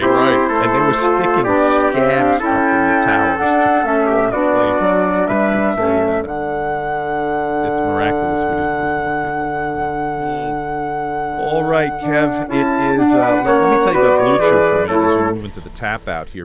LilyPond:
<<
  \new Staff \with { instrumentName = "flute" } { \time 4/4 \tempo 4 = 125 c''2. d''4 | e''8 f''8 g''2 fis''4 | e''4 d''2 e''4~ | e''4 fis''2.~ |
fis''1~ | fis''1~ | fis''2 a''4 fis''4~ | fis''4 d''2 cis''4 | }
  \new Staff \with { instrumentName = "trumpet" } { \time 4/4 g'4 a'2 g'4~ | g'4 a'2.~ | a'8 g'8 fis'2 b'4 | a'1~ |
a'1~ | a'1~ | a'2.~ a'8 b'8 | cis''4 b'8 cis''8 b'4 a'4 | }
  \new Staff \with { instrumentName = "saxophone" } { \time 4/4 e'2 f'4 d'4 | c'8 d'8 e'2 d'4 | cis'4 d'2. | cis'4 d'2.~ |
d'1~ | d'1~ | d'2 e'4 d'4 | cis'4 fis'4 gis'4 e'4 | }
  \new Staff \with { instrumentName = "bassoon" } { \time 4/4 c'4 a2 b4 | c'4 cis'2 d'4 | a4 b4 fis4 g4 | a4 d2.~ |
d1~ | d1~ | d4 d'4 cis'4 d'4 | ais4 b4 e4 a4 | }
>>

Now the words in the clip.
Strike. and they were sticking scabs up in the towers to call the planes. It's it's a uh, it's miraculous we didn't lose more people than that. Mm. All right, Kev. It is. Uh, let, let me tell you about BlueChew for a minute as we move into the tap out here,